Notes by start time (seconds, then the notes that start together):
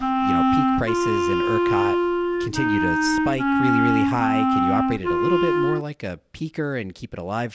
0.00 C4
0.83 F4
2.52 D#4
3.35 C#4
4.14 C4
5.02 F4